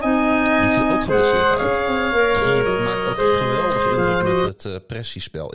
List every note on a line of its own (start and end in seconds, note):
0.00 1.07 C4
0.00 1.06 D#4
0.00 1.05 D#5
0.00 1.06 G#5
1.06 1.60 G#3
1.06 2.11 G#4
1.06 1.57 C5
1.06 1.57 F#5
1.57 1.87 C#4
1.57 3.15 C#5
1.57 2.63 F5
1.87 2.12 C4
2.12 2.38 A#3
2.12 3.17 A#4
2.40 2.65 G#3
2.65 3.18 F#3
2.65 3.96 D#5
3.17 3.95 G#3
3.17 4.21 G#4
3.17 4.48 C5
3.95 4.48 F3
3.95 4.23 F5
4.21 4.47 F#4
4.21 4.49 D#5